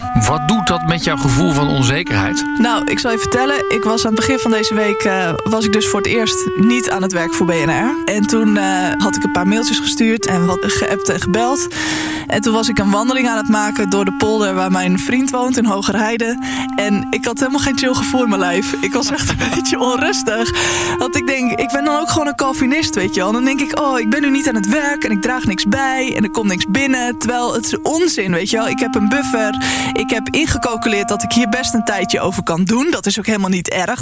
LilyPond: \new Staff \with { instrumentName = "clarinet" } { \time 4/4 \tempo 4 = 59 b4 cis'4 d'4 g'4 | a'4. g'8 fis'4 e'4 | d'2 g'4 f'8 dis'8 | cis'1 |
c'4 cis'2 c'4 | f'4 ais4 dis'2~ | dis'1 | c'2 ais2 | }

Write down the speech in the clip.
Wat doet dat met jouw gevoel van onzekerheid? Nou, ik zal je vertellen. Ik was aan het begin van deze week uh, was ik dus voor het eerst niet aan het werk voor BNR. En toen uh, had ik een paar mailtjes gestuurd en wat geappt en gebeld. En toen was ik een wandeling aan het maken door de polder waar mijn vriend woont in Hogerheide. En ik had helemaal geen chill gevoel in mijn lijf. Ik was echt een beetje onrustig. Want ik denk, ik ben dan ook gewoon een Calvinist, weet je wel. Dan denk ik, oh, ik ben nu niet aan het werk en ik draag niks bij en er komt niks binnen. Terwijl het is onzin, weet je wel. Ik heb een buffer. Ik heb ingecalculeerd dat ik hier best een tijdje over kan doen. Dat is ook helemaal niet erg.